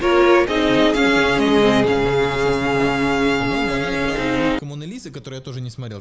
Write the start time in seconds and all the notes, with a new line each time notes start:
0.00 A#3 F4 A#4 C#5
0.46 C4 D#4 G#4 D#5
0.93 C#4 F5
1.38 G#3 D#5
1.61 C4
1.84 C#3 C#4 F5
3.68 C#4
4.17 C4 D#4